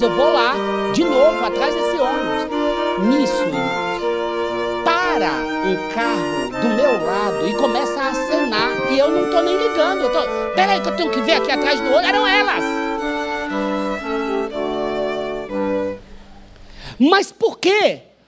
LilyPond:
<<
  \new Staff \with { instrumentName = "violin" } { \time 4/4 \tempo 4 = 120 d''4 dis''4 f''4 d''4 | dis''4 d''4 c''4 f''4 | d''2 g''2 | ais''4 a''4 ais''2 |
a''4 g''4 fis''2~ | fis''4 e''2 fis''4 | g''2 fis''4 e''4~ | e''4 d''2 b'4 | }
  \new Staff \with { instrumentName = "saxophone" } { \time 4/4 ais'2 c''4. ais'8~ | ais'8 a'8 ais'2 a'4 | ais'1~ | ais'4 dis''2 d''4 |
c''4 ais'8 c''8 d''2~ | d''2 cis''8 b'8 a'4 | b'4 a'2 b'4 | a'8 g'8 fis'2 d'4 | }
  \new Staff \with { instrumentName = "clarinet" } { \time 4/4 f'4 g'4 f'2 | dis'4 f'4. dis'16 d'16 c'8 f'8~ | f'2 dis'2 | f'4 dis'8 f'8 g'4 f'4 |
dis'8 f'8 g'4 a'2 | b'2 a'8 g'8 fis'8 e'8 | d'4 e'4 d'2 | cis'4 a2 g4 | }
  \new Staff \with { instrumentName = "bassoon" } { \time 4/4 ais4 g4 a4 ais4 | c'4 d'8 dis'8 f'4 f4 | ais4 ais,4 dis4 dis'4 | d'4 c'4 ais2 |
c'8 d'8 dis'4 d'4. cis'8 | b8 a8 g4 a4 d'8 cis'8 | b4 cis'4 d'4 g4 | a4 d2 g,4 | }
>>